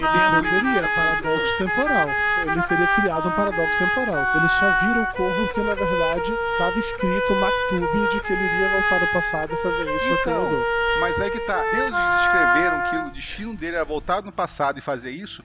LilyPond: \new Staff \with { instrumentName = "oboe" } { \time 4/4 \tempo 4 = 146 dis'4 gis'8 g'8 gis'4 ais'4 | gis'8 g'8 gis'4 g'16 f'16 g'4 dis'8~ | dis'8 gis'4. fis'2~ | fis'8 b'4 ais'8 b'4 ais'4~ |
ais'4 b'2 ais'4 | gis'2. ais'4 | c''4 ais'2. | a'4 f'2. | }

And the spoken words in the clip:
ele tempo. Ele poderia, e, paradoxo temporal. Ele teria criado um paradoxo temporal. Ele só vira o corvo porque na verdade estava escrito Maktub de que ele iria voltar no passado e fazer isso então, com o Teodoro. Mas aí que tá. Deuses escreveram que o destino dele era voltar no passado e fazer isso.